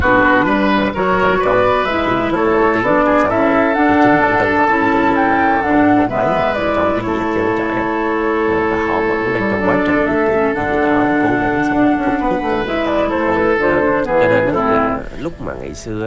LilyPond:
<<
  \new Staff \with { instrumentName = "flute" } { \time 4/4 \tempo 4 = 128 b'2 cis''4 d''4 | e''4 cis''4 d''4 e''4 | fis''4 a''16 fis''16 a''4. g''4 | fis''4 e''4 d''4 cis''4~ |
cis''1~ | cis''8 d''4 e''4 fis''4.~ | fis''2. e''8 d''8 | c''8 b'8 c''4 b'4 a'4 | }
  \new Staff \with { instrumentName = "oboe" } { \time 4/4 fis'4 b'4 ais'4 b'4~ | b'4 a'4. gis'8 a'4~ | a'1~ | a'4 b'2 a'4~ |
a'1~ | a'1~ | a'2 b'2 | a'2 gis'4 e'4 | }
  \new Staff \with { instrumentName = "clarinet" } { \time 4/4 d'2 fis'2 | e'2 d'4 e'4 | d'2 e'2 | d'4 b4 e'2~ |
e'1~ | e'8 d'4. cis'8 d'4.~ | d'2. e'4~ | e'4 f'8 d'8 b8 c'16 d'16 c'4 | }
  \new Staff \with { instrumentName = "bassoon" } { \time 4/4 b4 g4 fis4 b4 | gis4 a4 b4 cis'4 | d'2 cis'2 | d'4 gis2 a4~ |
a1 | g8 fis8 d8 a4 d4.~ | d4 d'8 cis'8 b8 a8 gis4 | a4 d4 e4 a,4 | }
>>